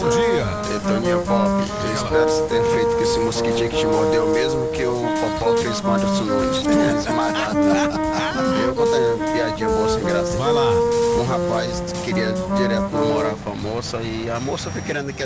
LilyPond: \new Staff \with { instrumentName = "bassoon" } { \time 4/4 \tempo 4 = 144 ais4 gis4 g8 f8 g4 | gis4 dis4 ais2 | ais,4 dis2. | dis'4 ais8 gis8 g4 c'4 |
d'4 dis'4 d'4 dis'4 | c'4 ais4 dis'4 a4 | f4 ais2 f4~ | f4 fis4 g4 d4 | }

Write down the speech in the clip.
Bom dia. E Toninho Pop, eu Diga lá. espero que você tenha feito com esse mosquitinho que te mordeu mesmo que o Popó fez com o Anderson Nunes. Tenha esmagado ele. Eu contei uma piadinha boa sem graça. Vai lá. Um rapaz queria direto namorar com a moça e a moça foi querendo que a